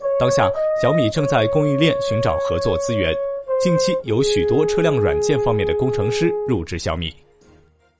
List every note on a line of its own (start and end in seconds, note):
0.00 0.54 C#5
0.54 1.13 D#5
1.14 3.46 C#5
3.46 4.05 C5
4.06 6.68 G#4